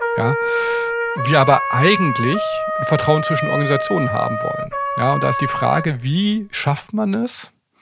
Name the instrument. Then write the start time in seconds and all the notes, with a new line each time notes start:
trumpet
0.00 A#4
1.17 C#5
2.33 D#5
4.71 C#5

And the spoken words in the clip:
Ja, wir aber eigentlich ein Vertrauen zwischen Organisationen haben wollen. Ja, und da ist die Frage, wie schafft man es,